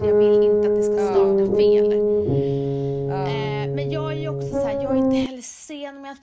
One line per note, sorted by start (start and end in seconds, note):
0.00 1.12 G#3
1.12 1.49 G3
1.50 2.25 G#3
2.27 4.51 C#3
4.51 4.88 C#4
4.88 5.25 C4